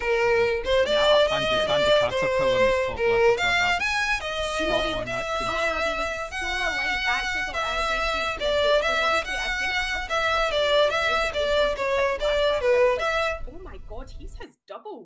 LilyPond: \new Staff \with { instrumentName = "violin" } { \time 4/4 \tempo 4 = 143 ais'4. c''8 d''4 dis''4 | d''4 c''2 ais'4 | f''4 gis''4 dis''2 | e''2. fis''4~ |
fis''2 e''2 | d''4 e''4 fis''2 | e''4 d''4 e''4 d''4 | cis''4 d''4 b'4 e''4 | }